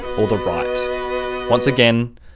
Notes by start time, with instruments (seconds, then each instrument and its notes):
0.00 cello B3, viola F#4, violin B4 D#5